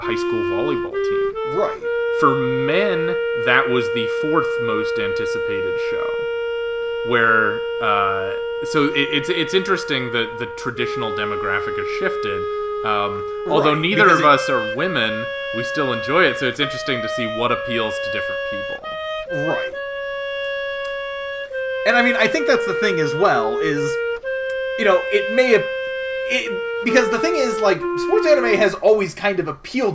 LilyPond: \new Staff \with { instrumentName = "clarinet" } { \time 4/4 \tempo 4 = 67 f'4 g'8 a'8 ais'2~ | ais'1~ | ais'1 | gis'2.~ gis'8 c''8~ |
c''8 cis''2 dis''4 cis''8~ | cis''4 dis''8 c''8 cis''2 | c''4 ais'4 gis'8 ais'8 c''4~ | c''4. ais'8 a'4 f'4 | }